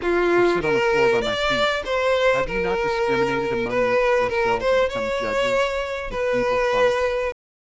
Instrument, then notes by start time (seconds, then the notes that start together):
violin
0.02 F4
0.61 A#4
1.21 D5
1.85 C5
2.47 A#4
3.69 B4
4.29 A#4
4.59 C5
4.89 C#5
6.11 B4